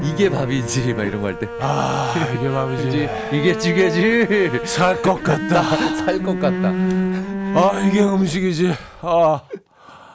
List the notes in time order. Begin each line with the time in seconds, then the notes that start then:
0.00 A#2
1.09 A#3
3.08 A3
4.12 A#3
5.19 D#4
6.18 F#3
7.22 G3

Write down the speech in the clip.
이게 밥이지 막 이런 거 할 때. 아 이게 밥이지 이게 이게 찌개지. 살 것 같다. 살 것 같다. 아 이게 음식이지. 아